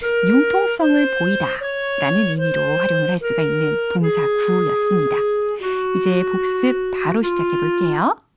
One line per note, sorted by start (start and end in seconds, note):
0.01 0.80 A#4
0.80 1.60 C5
1.60 2.38 C#5
2.38 3.18 C5
3.20 4.00 A#4
4.00 5.59 G#4
5.59 7.19 F#4
7.20 8.00 F4